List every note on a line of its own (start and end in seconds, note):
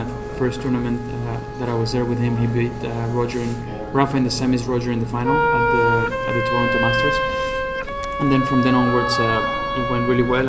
0.00 5.22 G#4
5.24 6.10 A#4
6.10 7.84 C5
7.85 10.44 C#5